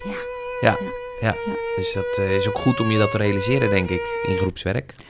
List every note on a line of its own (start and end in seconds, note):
0.00 1.29 B4
1.29 1.93 A#4
1.93 2.55 B4
2.55 3.20 C#5
3.23 3.84 B4
3.84 4.49 A#4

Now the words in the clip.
Ja. Ja. Ja. Dus dat eh, is ook goed om je dat te realiseren, denk ik, in groepswerk.